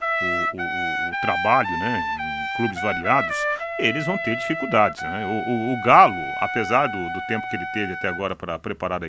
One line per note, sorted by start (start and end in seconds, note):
0.00 0.55 E5
0.57 1.12 F#5
1.12 1.64 G5
1.64 2.18 A5
2.18 2.73 G5
2.75 3.03 F#5
3.04 3.29 E5
3.29 3.57 D5
3.59 4.96 E5
4.97 8.23 F#5